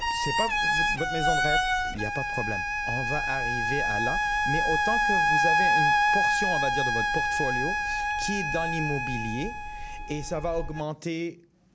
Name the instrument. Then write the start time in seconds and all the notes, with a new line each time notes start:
violin
0.00 A#5
0.49 G#5
0.97 F#5
1.98 G#5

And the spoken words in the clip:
C'est pas votre maison de rêve, il n'y a pas de problème. On va arriver à là. Mais autant que vous avez une portion, on va dire, de votre portfolio qui est dans l'immobilier et ça va augmenter